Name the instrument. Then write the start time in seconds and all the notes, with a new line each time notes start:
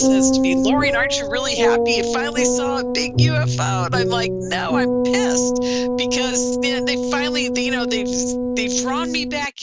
tuba
0.00 C4
0.79 C#4
1.56 A#3
2.35 B3
3.15 B2
3.91 F#3
4.69 B3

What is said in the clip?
says to me, Lauren, aren't you really happy you finally saw a big UFO? And I'm like, no, I'm pissed because they finally, you know, they've they've drawn me back